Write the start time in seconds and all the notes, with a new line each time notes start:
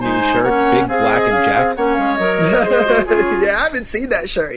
0.00 G#3 D#4 C5 G#5
0.42 A#3 C#4 C#5 F#5
0.87 C4 G#4 F5
1.08 D#5
1.30 C#4 F5
1.55 C4
1.75 A#3 C#4 C#5 F#5
1.94 G#3 F5
2.15 F#3 A#4 D#5
2.62 G#3 G#4 C5
2.85 F#4
3.05 C#3 F4 G#4 C#5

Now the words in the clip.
new shirt, big, black, and jacked. yeah, I haven't seen that shirt